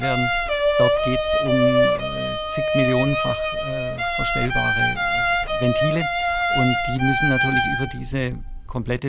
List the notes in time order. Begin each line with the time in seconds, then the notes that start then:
0.00 F5
0.48 D5
0.98 D#5
1.47 D5
1.98 D#5
3.97 F5
4.49 G5
4.95 F5
5.47 D#5
5.99 F5
6.98 G5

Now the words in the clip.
werden. Dort geht's um äh, zig Millionenfach äh, verstellbare äh, Ventile und die müssen natürlich über diese komplette